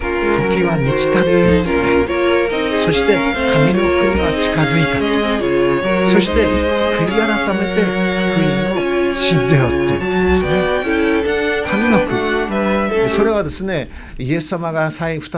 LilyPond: <<
  \new Staff \with { instrumentName = "violin" } { \time 4/4 \tempo 4 = 144 ais'2 c''2 | ais'4 cis''4 dis''4 f''4~ | f''4 cis''4 dis''4 f''4 | dis''4 cis''2 dis''4~ |
dis''4 f''4 fis''2~ | fis''4 gis''2. | a''4 g''2 fis''4 | g''4 fis''4 e''2 | }
  \new Staff \with { instrumentName = "violin" } { \time 4/4 f'4 ais'2 a'4 | f'4 ais'4. gis'4 ais'8 | c''4 ais'4. gis'4.~ | gis'2 ais'4 c''4~ |
c''4 cis''2.~ | cis''1~ | cis''4 d''4 a'2 | b'4 fis'4 b'4 a'8 g'8 | }
  \new Staff \with { instrumentName = "viola" } { \time 4/4 cis'2 fis'4 f'8 dis'8 | cis'4 f'4 dis'4 cis'4 | c'4 f'4 dis'4. cis'8~ | cis'8 c'8 f'4 fis'8 f'8 dis'4 |
gis'2 ais'2~ | ais'4 f'4 fis'4 f'4 | fis'2 e'4 d'4~ | d'2. cis'4 | }
  \new Staff \with { instrumentName = "cello" } { \time 4/4 ais8 gis8 fis8 f8 dis4 f4 | ais,4 ais4 c'4 cis'4 | a4 ais4 c'4 cis'4 | gis4 cis4 fis4 gis4~ |
gis4 cis'4 fis2~ | fis4 cis'2 cis4 | fis4 b4 cis'4 d'4 | b4 a4 g4 a4 | }
>>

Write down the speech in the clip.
「時は満ちた」っていうんですね。そして「神の国は近づいた」っていうんです。そして悔い改めて福音を信ぜよということですね。神の国でそれはですねイエス様が再